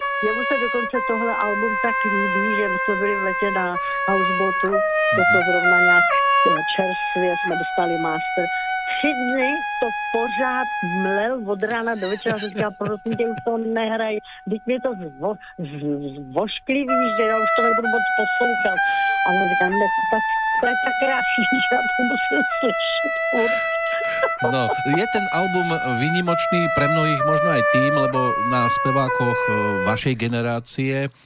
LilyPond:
\new Staff \with { instrumentName = "trumpet" } { \time 4/4 \tempo 4 = 64 cis''4 c''2. | cis''4 dis''8 f''16 fis''16 f''8 cis''8 gis''4 | fis''2 gis''2 | fis''1~ |
fis''2 e''4 fis''4 | g''4 a''4 fis''2 | e''2 fis''2 | e''4 d''4 cis''4 b'4 | }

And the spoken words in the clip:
jemu se dokonce tohle album tak líbí, že jsme byli v letě na Houseboatu, toto mm-hmm. zrovna nějak eh, čerstvě jsme dostali master. Tři dny to pořád mlel od rána do večera, říká, prosím tě, už to nehraj, teď mě to zvo, zvošklivý, že já už to nebudu moc poslouchat. A on říká, ne, tak, to je tak krásný, že já to musím slyšet. No, je ten album výnimočný pre mnohých možno aj tým, lebo na spevákoch e, vašej generácie e,